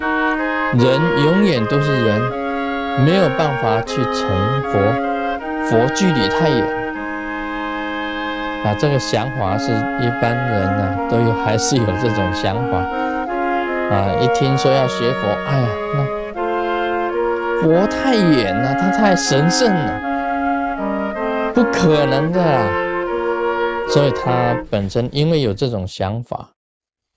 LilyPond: <<
  \new Staff \with { instrumentName = "flute" } { \time 4/4 \tempo 4 = 78 ais'8 c''8 cis''4 dis''4 f''4 | g''4 gis''4 f''4 g''4~ | g''4 gis''2.~ | gis''16 f''2~ f''8 fis''8 gis''8.~ |
gis''16 fis''4 f''8 dis''8 f''8 fis''8 dis''8.~ | dis''4~ dis''16 f''4 cis''8. dis''4 | f''4 fis''4 f''4 dis''4 | cis''4 c''4 cis''4 c''4 | }
  \new Staff \with { instrumentName = "oboe" } { \time 4/4 fis'8 gis'8 ais'4 c''4 cis''4~ | cis''4 dis''4 cis''8 c''8 ais'4~ | ais'4 c''2.~ | c''16 gis'2 ais'4 c''8.~ |
c''16 ais'4 gis'4 cis''4.~ cis''16~ | cis''4~ cis''16 c''4 ais'8. gis'4~ | gis'2. ais'8 c''8 | f'8 g'8 a'4 ais'4. a'8 | }
  \new Staff \with { instrumentName = "clarinet" } { \time 4/4 dis'4 f'4 gis'2 | ais'4 gis'2 dis'4~ | dis'1~ | dis'16 cis'2. dis'8.~ |
dis'16 cis'8 dis'8 f'4 ais'4.~ ais'16~ | ais'16 gis'4 f'4.~ f'16 dis'4 | cis'4 dis'4 cis'4. c'8 | cis'8 dis'8 f'2 fis'8 f'16 dis'16 | }
  \new Staff \with { instrumentName = "bassoon" } { \time 4/4 dis'4 ais4 gis4 cis'4 | c'8 ais8 c'4 cis'4 dis'4 | dis4 gis2.~ | gis16 cis4 cis'8 c'8 ais4 gis8.~ |
gis16 ais8 c'8 cis'8 c'8 ais8 gis8 fis8.~ | fis16 gis4 a4 ais8. c'4 | cis'4 c'4 cis'4 g8 a8 | ais4 f4 ais4 dis8 f8 | }
>>